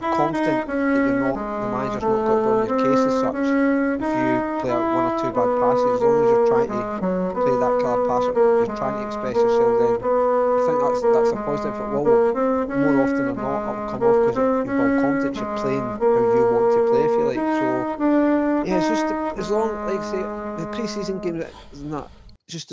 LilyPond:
\new Staff \with { instrumentName = "bassoon" } { \time 4/4 \tempo 4 = 90 e'8 dis'8 cis'4 gis4 a4 | c'4 cis'4 dis'4 e'4 | b4 ais4 gis8 fis8 b4~ | b8 ais8 gis4 ais4 b4~ |
b8 ais8 gis4 ais8 c'8 cis'4 | gis4 ais8 c'8 cis'4 gis4 | ais2 dis'4 d'4 | dis'4 gis2. | }